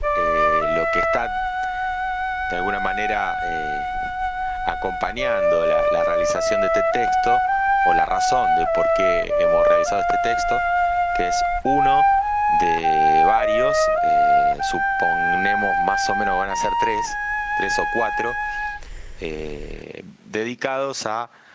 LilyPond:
\new Staff \with { instrumentName = "flute" } { \time 4/4 \tempo 4 = 102 d''4 e''4 fis''2~ | fis''1~ | fis''8. d''2 e''4 fis''16~ | fis''8. g''4 fis''4 e''4 d''16~ |
d''8. f''2. g''16~ | g''8. gis''4 g''4 dis''4 f''16~ | f''8. g''2.~ g''16 | ais''4 gis''2. | }